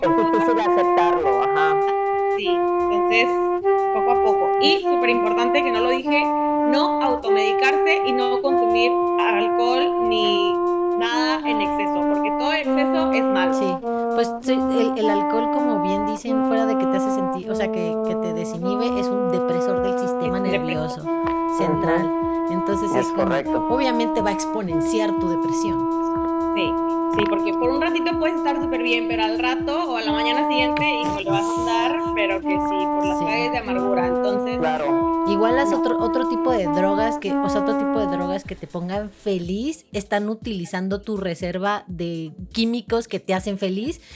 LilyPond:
\new Staff \with { instrumentName = "saxophone" } { \time 4/4 \tempo 4 = 50 e'8 f'8 g'4 f'4 g'4 | f'4 d'4 g'4 f'4~ | f'4~ f'16 dis'16 d'4 c'4 ais8 | c'8 d'4 c'4 a4 b8~ |
b4. e'2 dis'8~ | dis'8 e'2.~ e'8~ | e'4 d'4 e'4 d'4 | b4 e'4. d'8 cis'4 | }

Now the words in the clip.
Es difícil aceptarlo, ajá. Sí, entonces, poco a poco. Y súper importante que no lo dije, no automedicarse y no consumir alcohol ni nada en exceso, porque todo exceso es malo. Sí, pues el, alcohol, como bien dicen, fuera de que te hace sentir, o sea, que, te desinhibe, es un depresor del sistema nervioso central. Entonces es, correcto. obviamente va a exponenciar tu depresión. Sí. Sí, porque por un ratito puedes estar súper bien, pero al rato o a la mañana siguiente, hijo, le vas a andar, pero que sí, por las calles de amargura. Entonces. Claro. Igual las otro, otro tipo de drogas que, o sea, otro tipo de drogas que te pongan feliz, están utilizando tu reserva de químicos que te hacen feliz.